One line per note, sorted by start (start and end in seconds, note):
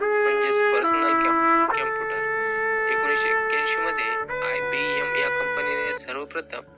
0.00 0.83 G#4
0.83 1.68 E4
1.71 4.28 A4
4.29 5.98 B4